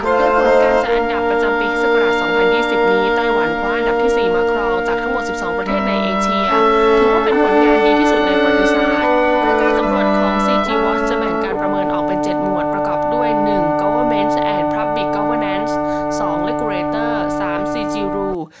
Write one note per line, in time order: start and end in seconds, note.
0.00 0.83 A3
0.00 0.44 F4
0.00 0.87 C5
0.00 5.66 F5
0.44 0.85 D#4
0.85 5.64 A#3
0.85 6.47 D4
0.85 6.49 A#4
5.64 6.48 G3
5.64 7.31 E5
6.47 7.31 A3
6.47 7.30 C#4
6.47 8.99 A4
7.31 8.14 D4
7.31 10.66 D4
7.31 9.81 F#5
8.18 8.98 C#4
8.98 9.40 B3
8.98 10.66 B4
9.40 9.82 A3
9.81 10.66 G3
9.81 11.47 E5
10.66 11.48 A3
10.66 11.51 C#4
10.66 18.35 A4
11.47 18.35 D3
11.47 18.35 D4
11.47 18.35 F#5